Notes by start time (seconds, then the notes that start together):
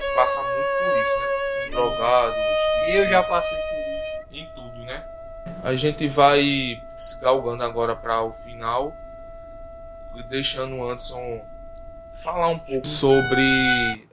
0.00 C#5
1.72 D#5
4.23 E5
13.10 F#5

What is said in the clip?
passa muito por isso, né? Com drogados, Eu já passei por isso. em tudo, né? A gente vai se galgando agora para o final, deixando o Anderson falar um pouco sobre